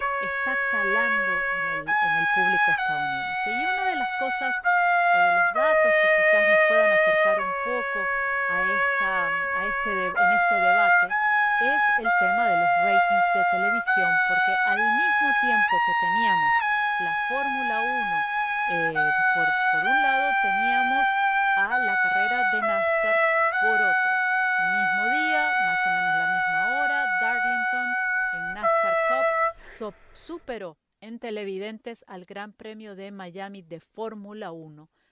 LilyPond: \new Staff \with { instrumentName = "trumpet" } { \time 4/4 \tempo 4 = 65 cis''2 gis''4 fis''4~ | fis''4 f''4 dis''2 | cis''2. f''4 | gis''4 f''2 fis''4 |
gis''4 ais''4 gis''2~ | gis''8 fis''4 g''2 fis''8~ | fis''8 e''4 fis''2~ fis''8~ | fis''2. e''4 | }